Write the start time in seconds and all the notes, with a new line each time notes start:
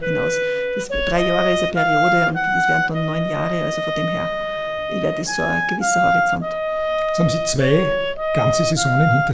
0.01 B4
0.89 C#5
1.15 D#5
1.74 F5
2.33 F#5
2.92 D#5
5.25 G#5
5.80 F5
6.40 D#5
7.58 C#5
8.16 D#5
8.75 F5